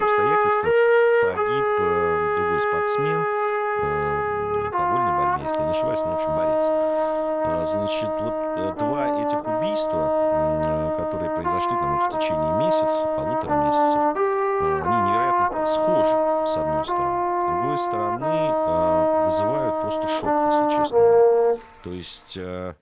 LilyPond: \new Staff \with { instrumentName = "trombone" } { \time 4/4 \tempo 4 = 89 gis'4 ais'4 gis'2~ | gis'2. f'4 | dis'1~ | dis'4 d'4 dis'2~ |
dis'4 f'4 dis'2 | d'4 g'4 f'4 dis'4~ | dis'4 f'2 dis'4~ | dis'2 d'4 ais4 | }